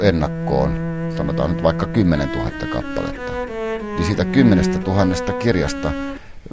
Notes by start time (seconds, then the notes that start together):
0.00 E3
2.14 E4
2.50 D#4
2.81 C#4
3.16 B3
3.48 A3
3.80 G#3
4.16 F#3
4.82 B3
5.50 C#4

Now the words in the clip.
ennakkoon, sanotaan nyt vaikka 10 000 kappaletta, niin siitä 10 000 kirjasta